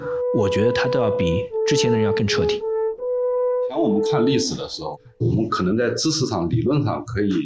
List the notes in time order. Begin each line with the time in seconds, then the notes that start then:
0.00 B4
1.50 A4
2.25 G#4
2.59 A4
2.98 B4
3.74 A4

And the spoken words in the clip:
我觉得他都要比之前的人要更彻底。前我们看历史的时候，我们可能在知识上、理论上可以